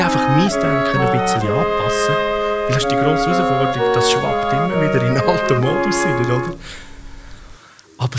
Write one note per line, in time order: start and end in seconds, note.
0.00 0.47 C4
0.00 0.48 D#4
0.00 0.50 D#5
0.00 0.46 G#5
0.46 0.94 C#4
0.46 0.95 G#4
0.46 1.17 C#5
0.46 0.93 E5
0.94 1.40 F#3
0.94 1.41 A4
0.94 1.43 F#5
1.17 1.40 D#5
1.40 2.79 G#3
1.40 3.73 G#4
1.40 2.80 C5
1.40 2.81 D#5
2.79 3.26 C#4
2.79 5.15 C#5
2.79 3.75 F5
3.26 3.73 C4
3.73 4.21 A#3
3.73 4.20 F#4
3.73 4.21 F#5
4.21 4.68 G#3
4.21 4.69 G#4
4.21 4.69 F5
4.69 5.16 F#3
4.69 5.16 A#4
4.69 5.63 D#5
5.17 5.63 G#3
5.17 5.40 G#4
5.17 5.61 C5
5.41 5.62 F#4
5.61 6.57 C#3
5.61 6.56 F4
5.61 6.55 G#4
5.61 6.57 C#5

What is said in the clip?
einfach mein Denken ein bisschen anpassen, weil das ist die grosse Herausforderung, das schwappt immer wieder in alten Modus rein, oder? Aber